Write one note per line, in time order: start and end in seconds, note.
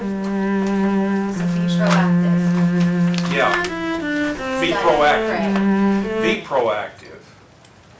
0.00 1.33 G3
1.35 3.33 F3
3.33 3.67 F4
3.67 4.00 E4
4.00 4.34 D4
4.38 4.69 C4
4.69 5.02 A#3
5.03 5.36 A3
5.37 6.02 G3
6.02 6.35 A3